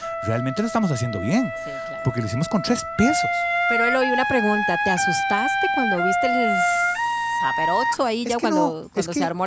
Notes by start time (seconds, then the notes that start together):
0.00 E5
2.98 F5
3.99 G#5
4.96 G5
5.97 F5
6.95 A#5